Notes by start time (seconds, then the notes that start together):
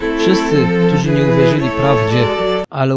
0.00 A3 C4 E4 A4
0.51 F3 A4
1.03 E3 E4 G#4 B4
1.59 A3 A4 C#5
2.10 G#3 F#4 D5
2.39 F#3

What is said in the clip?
Wszyscy, którzy nie uwierzyli prawdzie, ale